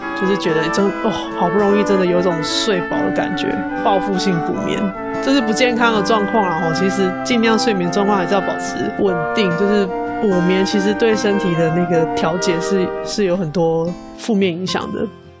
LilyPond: <<
  \new Staff \with { instrumentName = "flute" } { \time 4/4 \tempo 4 = 146 cis''4. d''8 e''4 cis''4 | d''4 e''2 fis''4~ | fis''4 g''4 fis''4 e''4~ | e''4 fis''4 b'2 |
e''2 g''4 f''4~ | f''2 d''2 | f''4 g''2. | f''2 dis''2 | }
  \new Staff \with { instrumentName = "oboe" } { \time 4/4 gis'4 a'4 b'4 a'4~ | a'8 gis'8 a'2.~ | a'4 b'4 fis'4 b'4 | a'2 g'2~ |
g'2. a'4~ | a'2 f'2 | ais'2. c''4~ | c''4 ais'2. | }
  \new Staff \with { instrumentName = "clarinet" } { \time 4/4 e'1 | d'4 cis'8 d'8 e'8 cis'8 d'4~ | d'1 | cis'4 d'2. |
c'1~ | c'2 ais2 | d'4 dis'2.~ | dis'4 d'4 g'2 | }
  \new Staff \with { instrumentName = "bassoon" } { \time 4/4 cis'8 b8 a4 gis4 a4 | b4 a8 b8 cis'8 a8 d'4 | cis'4 b4 a4 g4 | a4 d4 g2 |
c'2 e4 f4~ | f2 ais2~ | ais4 dis'4 d'4 c'8 ais8 | gis4 ais4 dis2 | }
>>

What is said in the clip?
就是觉得真哦，好不容易真的有种睡饱的感觉，报复性补眠，这是不健康的状况啊！吼，其实尽量睡眠状况还是要保持稳定，就是补眠其实对身体的那个调节是是有很多负面影响的。